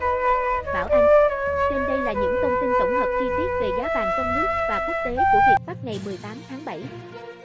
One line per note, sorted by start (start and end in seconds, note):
0.00 0.63 B4
0.64 0.86 C#5
0.88 1.28 D5
1.28 2.13 C#5
2.13 3.82 B4
3.82 5.11 E5
5.16 5.57 G5